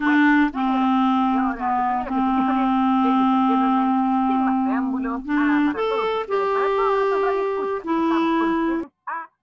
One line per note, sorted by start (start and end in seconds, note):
0.00 0.50 D4
0.53 1.56 C4
1.56 2.06 B3
2.06 5.25 C4
5.25 5.74 D4
5.74 6.25 A4
6.28 7.82 G4
7.84 8.83 E4